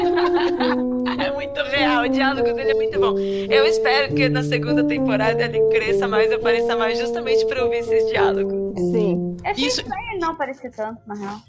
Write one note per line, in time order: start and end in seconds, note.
0.00 0.57 F4
0.57 1.16 B3
1.17 1.75 C#4
1.76 2.04 D4
2.04 2.33 C4
2.36 2.62 A#3
2.62 2.91 A3
2.94 3.47 G3
3.47 4.06 A3
4.09 4.67 D3
4.67 4.95 D4
4.95 5.23 C4
5.23 5.52 A#3
5.53 5.82 A3
5.86 6.11 G3
6.11 6.40 A3
6.42 7.24 A#3
7.24 7.54 A3
7.58 7.86 A#3
7.86 8.15 A3
8.15 8.74 G3
8.76 9.34 F3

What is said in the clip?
É muito real, o diálogo dele é muito bom. Eu espero que na segunda temporada ele cresça mais, apareça mais, justamente pra ouvir esses diálogos. Sim. Achei Isso- estranho ele não aparecer tanto, na real.